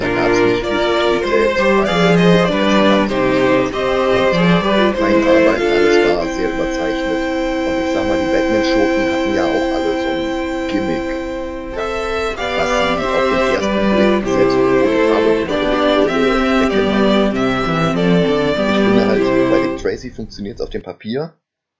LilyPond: <<
  \new Staff \with { instrumentName = "violin" } { \time 4/4 \tempo 4 = 97 ais'4 d''4 c''4 f''8 dis''8 | d''4 c''4 dis''4 d''4 | c''4 f''4 g''2~ | g''1~ |
g''2. e''4 | f''4 e''4 d''4 c''4~ | c''4 d''4 e''4 d''4 | e''4 d''2 c''4 | }
  \new Staff \with { instrumentName = "violin" } { \time 4/4 f'4 ais'4 c''4 d''8 c''8 | b'4 g'4 c''4. b'8 | c''4 a'4 c''2~ | c''1~ |
c''1 | d''4 c''4 b'4 g'4 | a'4 g'2.~ | g'4 a'4 g'2 | }
  \new Staff \with { instrumentName = "viola" } { \time 4/4 d'4 f'4. g'8 gis'4 | d'4 dis'4 g'4 gis'8 g'16 f'16 | e'4 f'4 e'2~ | e'1~ |
e'2. a'4 | g'2~ g'8 f'8 e'4~ | e'4 d'4 c'4 b4 | c'2 b4 e'4 | }
  \new Staff \with { instrumentName = "cello" } { \time 4/4 ais,4 ais4 gis8 g8 f4 | g4 c4 c'4 f8 g8 | gis8 a8 d'4 c'2~ | c'1~ |
c'1 | b4 c'4 g4 c4 | a4 b4 c'4 g4 | c8 e8 f8 d8 g4 c4 | }
>>